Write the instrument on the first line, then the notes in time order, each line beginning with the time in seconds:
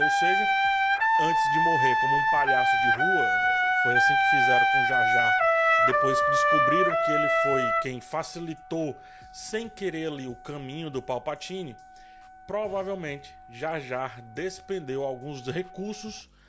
trumpet
0.00 G5
0.99 A5
2.46 G5
2.98 F#5
3.94 G5
4.90 F#5
5.40 E5
5.91 D5
6.90 E5
7.86 F#5